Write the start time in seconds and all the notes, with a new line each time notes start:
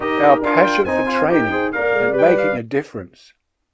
0.00 D#4 G4 A#4 D#5
0.41 D4 F4 F5
0.63 G5
0.83 C4 D#4 C5 G#5
1.06 F4
1.27 D#4 G4 A#4 G5
1.50 G#4 C5
1.72 A#3 A#4 D5 F5
1.93 G#3
2.12 G3 B4 G5
2.37 F5